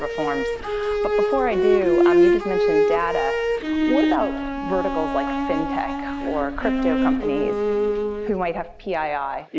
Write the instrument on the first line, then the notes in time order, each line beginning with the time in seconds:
viola
0.00 A#4
0.63 G#4
1.51 F#4
1.82 F4
2.39 G#4
3.01 A#4
3.61 D#4
4.18 C#4
6.61 C4
7.19 G#3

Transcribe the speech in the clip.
reforms. But before I do, um, you just mentioned data. What about verticals like fintech or crypto companies? who might have PII?